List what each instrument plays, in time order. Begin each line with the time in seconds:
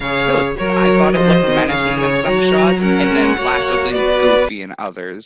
0.00 cello C#3, viola G#4, violin C#5 F5
0.55 cello F#3, viola F#4, violin A#4 C#5
1.12 cello F3, violin C5 D#5
1.41 cello D#3
1.67 cello C#3, viola G#4, violin C#5 F5
1.98 violin C#5
2.23 cello F#3, viola F#4, violin A#5
2.79 viola C#4, violin A#4 F#5
3.09 cello G#3
3.36 cello A#3, viola F#4, violin C#5
3.91 cello B3, violin B4 D5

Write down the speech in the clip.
I thought it looked menacing in some shots and then laughably goofy in others.